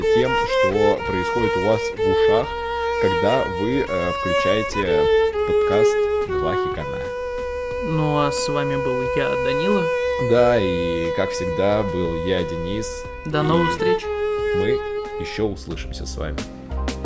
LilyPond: \new Staff \with { instrumentName = "violin" } { \time 4/4 \tempo 4 = 124 a'8 ais'8 c''8 a'8 ais'2 | a'4 ais'2. | cis''4.~ cis''16 b'16 a'4 gis'4~ | gis'4 fis'4 b'2~ |
b'1~ | b'1~ | b'2.~ b'8 fis'8 | b'8 a'8 gis'2. | }